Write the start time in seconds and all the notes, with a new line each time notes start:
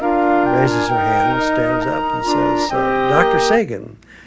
0.00 D4 F4 A#4 F5
0.44 G5
0.70 G#5
0.89 D#4 G5
1.36 D#5
1.80 A#5
2.22 D4 F4
2.68 C4 G4 D#5 G5
3.12 A#3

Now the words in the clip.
raises her hand, stands up, and says, uh, Dr. Sagan,